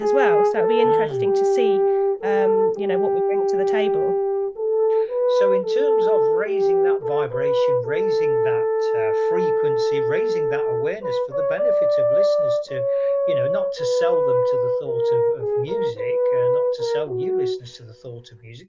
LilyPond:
\new Staff \with { instrumentName = "horn" } { \time 4/4 \tempo 4 = 109 gis'4 a'4 g'2 | a'4 g'2.~ | g'16 a'4 b'4 a'4. g'16~ | g'8. a'8 b'4 a'4.~ a'16~ |
a'1 | b'8 cis''8 d''2 cis''4~ | cis''4 b'2 ais'4 | gis'8 ais'8 b'4. ais'8 fis'4 | }